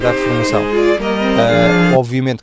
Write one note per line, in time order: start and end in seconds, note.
0.00 0.23 C4
0.00 0.72 D#4
0.00 0.49 G4
0.00 0.75 C5
0.26 0.47 A#3
0.47 0.97 G#3
0.47 1.00 G#4
0.72 0.97 F4
0.72 1.00 D5
0.98 1.48 G3
0.98 1.20 A#3
0.98 1.49 A#4
0.98 1.47 D#5
1.20 1.45 C4
1.47 1.96 F3
1.47 1.96 D4
1.47 1.96 G#4
1.47 1.96 F5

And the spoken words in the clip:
dar formação. Uh, obviamente